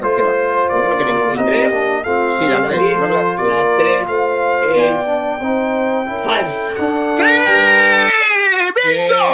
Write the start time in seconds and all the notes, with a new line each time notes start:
0.00 A3 F4 C5
0.69 A#3 D5
1.00 A#4
1.35 C4 D#4 G4 D#5
1.70 A#3 D4
2.04 A3 C4 F4 F5
2.37 G3 G4
2.70 F3 F4 A4 C5
3.37 A#3 A#4 D5
4.07 A3 C5 F5
4.74 B3 D5 G5
5.05 D4
5.39 C4 D#4 C5
6.05 C#4 E4 A#4
6.45 A4
6.75 D4 F#5
7.43 G3 B4 G5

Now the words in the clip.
tercera. No creo que ¿Vamos ningún la niño haya- tres? Sí, la Y tres. David, Creo que la... La tres es falsa. ¡Sí! ¡Bingo!